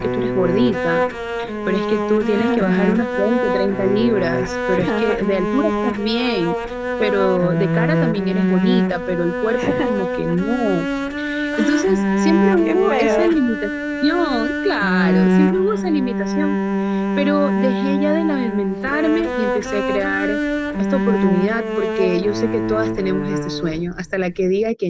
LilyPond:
\new Staff \with { instrumentName = "cello" } { \time 4/4 \tempo 4 = 81 b,4 b8 ais8 gis4 ais8 fis8 | b4 b,4 b8 ais8 gis4 | ais4 b4 e4 fis4 | b2 cis'4 d'4 |
g4 a4 d'2 | fis4 g2.~ | g4. a8 b8 c'8 d'4 | g4 a4 a,4 d4 | }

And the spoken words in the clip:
que tú eres gordita, pero es que tú tienes que bajar unas 20, 30 libras, pero es que de altura estás bien, pero de cara también eres bonita, pero el cuerpo como que no. Entonces, siempre hubo esa limitación, claro, siempre hubo esa limitación, pero dejé ya de lamentarme y empecé a crear esta oportunidad porque yo sé que todas tenemos este sueño, hasta la que diga que